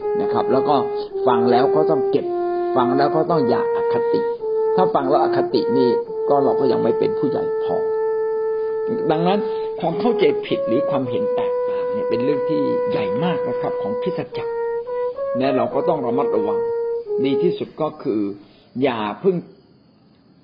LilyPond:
\new Staff \with { instrumentName = "horn" } { \time 4/4 \tempo 4 = 109 gis'2 g'2 | f'2 ais'2 | a'4 f'4 ais'4 a'4~ | a'1~ |
a'2 gis'4 cis''4 | b'1~ | b'2 ais'4 b'8 cis''8 | dis''8 b'8 ais'2 gis'4 | }